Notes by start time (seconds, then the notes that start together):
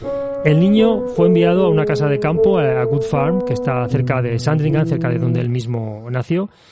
0.02 C#4
0.77 B3
1.16 A3
1.54 G#3
2.34 A3
3.13 B3
3.90 B2
4.66 E3